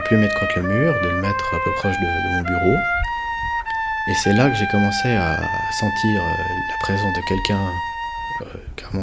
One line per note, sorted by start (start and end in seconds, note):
0.00 0.60 D#5
0.62 1.22 D5
1.23 1.82 C5
1.82 2.42 G5
2.44 3.03 F5
3.03 3.63 A#5
3.65 4.23 A5
4.23 5.41 G5
5.41 7.21 A5
7.21 8.41 A#5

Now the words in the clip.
plus le mettre contre le mur, de le mettre un peu proche de, mon bureau. Et c'est là que j'ai commencé à sentir la présence de quelqu'un carrément